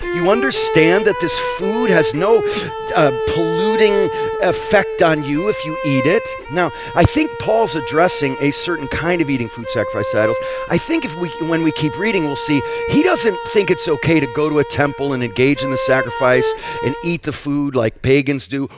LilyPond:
\new Staff \with { instrumentName = "violin" } { \time 4/4 \tempo 4 = 112 f'8 g'8 a'4 b'4 a'4 | gis'4 a'2.~ | a'2 c''2 | ais'1~ |
ais'2 c''2 | ais'1~ | ais'1~ | ais'4 c''4 ais'8 a'8 ais'4 | }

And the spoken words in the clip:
You understand that this food has no uh, polluting effect on you if you eat it. Now, I think Paul's addressing a certain kind of eating food sacrificed to idols. I think if we, when we keep reading, we'll see he doesn't think it's okay to go to a temple and engage in the sacrifice and eat the food like pagans do.